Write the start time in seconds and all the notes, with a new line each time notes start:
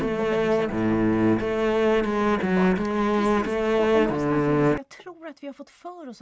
0.00 A3
0.71 A2
1.40 A3
2.04 G#3
2.42 F#3
2.76 G#3
3.45 A3
4.09 D3